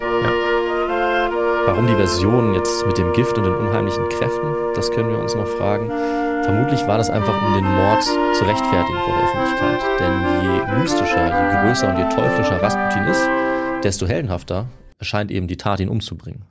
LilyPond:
<<
  \new Staff \with { instrumentName = "flute" } { \time 4/4 \tempo 4 = 138 d''4. dis''8 f''4 d''4 | c''4 d''2.~ | d''1~ | d''4. f''2~ f''8~ |
f''8 ais''4 a''4 ais''4.~ | ais''8 a''4 g''2~ g''8~ | g''4 f''2 e''4 | d''2 c''2 | }
  \new Staff \with { instrumentName = "oboe" } { \time 4/4 ais'2 c''4 ais'4 | c''4 ais'2.~ | ais'1~ | ais'1~ |
ais'8 d''4 c''4 ais'4 c''8~ | c''1~ | c''8 b'8 a'4 g'4. a'8~ | a'4 g'2. | }
  \new Staff \with { instrumentName = "clarinet" } { \time 4/4 f'1~ | f'1~ | f'1~ | f'4. d'2~ d'8~ |
d'8 g'8 f'8 dis'4 f'4 c'8~ | c'8 f'4 e'8 f'8 g'8 e'8 f'8 | g'8 e'8 f'8 e'8 d'8 b8 c'4~ | c'4 b4 e'2 | }
  \new Staff \with { instrumentName = "bassoon" } { \time 4/4 ais,4 ais4 a4 ais4 | a4 ais2.~ | ais1~ | ais1~ |
ais8 g4 c'4 d'4 e'8~ | e'8 f'4 c'8 d'8 e'8 c'8 d'8 | e'8 c'8 d'8 c'8 b8 g8 c'8 a8 | f8 d8 g4 c2 | }
>>